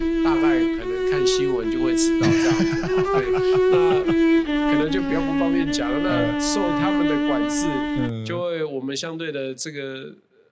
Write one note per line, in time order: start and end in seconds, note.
0.00 0.81 E4
0.81 1.62 F#4
1.63 2.85 E4
2.85 3.04 F#4
3.04 3.23 G4
3.23 4.04 F#4
4.04 4.45 E4
4.46 4.86 D4
4.86 5.66 C#4
5.66 8.09 D4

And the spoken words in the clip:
大概可能看新闻就会知道这样子啊。对，那可能就比较不方便讲了。那受他们的管制，嗯，就会我们相对的这个